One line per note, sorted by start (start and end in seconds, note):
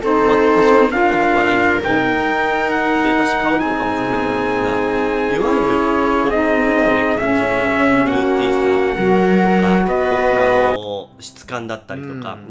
0.00 0.90 C4
0.00 0.90 D#4
0.00 0.90 A4
0.00 0.91 C5
0.90 1.80 D4
0.90 1.80 F4
0.90 3.59 A#4
0.90 1.80 F5
1.83 5.40 D#4
1.83 3.60 D#4
1.83 2.70 G5
2.70 3.59 F#5
3.59 5.39 C4
3.59 8.07 G#4
3.59 5.38 G#5
5.40 6.26 C#4
5.40 6.29 E4
5.40 6.29 C#5
6.26 7.16 C4
6.26 7.19 D#4
6.26 7.17 D#5
7.17 8.97 C#4
7.17 8.07 C#4
7.17 8.07 E5
8.07 8.96 A#3
8.07 8.95 F#4
8.07 9.86 F#5
8.95 9.87 F#3
8.95 10.76 F#4
8.95 9.84 A#4
9.85 10.76 B3
9.85 10.75 B4
9.85 10.76 D#5